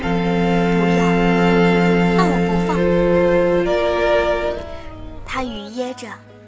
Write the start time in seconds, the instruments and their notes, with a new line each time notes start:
0.00 cello F3, viola C4, violin A4 F5
2.75 viola F4, violin C5
3.63 cello A#3, violin A#4 D5